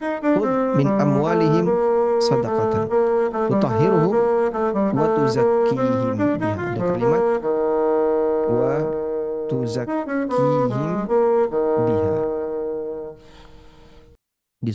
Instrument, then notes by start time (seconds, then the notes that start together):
bassoon
0.00 D#4
0.22 D4
0.42 C4
0.83 G3
1.24 A3
1.64 A#3
2.45 A3
2.89 A#3
3.32 A3
3.50 G3
3.67 A3
4.10 A#3
4.52 A3
4.73 G3
4.94 A3
5.35 A#3
5.75 C4
6.17 D4
6.40 D#4
6.56 F4
6.78 F3
6.99 A#3
7.41 D#3
9.85 D#4
10.06 C#4
10.28 B3
10.68 G#3
11.07 A#3
11.50 D#3